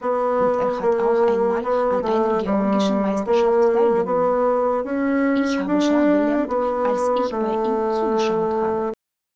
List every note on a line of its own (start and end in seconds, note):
0.01 0.81 B3
0.81 1.62 A#3
1.63 2.02 B3
2.02 2.42 A3
2.45 3.25 G3
3.25 4.05 A#3
4.05 4.84 B3
4.84 5.65 C#4
5.66 6.48 D4
6.48 7.29 B3
7.30 8.93 A3